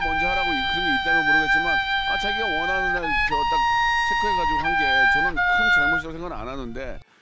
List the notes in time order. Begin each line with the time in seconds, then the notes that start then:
0.00 G5
3.02 G#5
3.30 A#5
4.64 G5
5.35 F5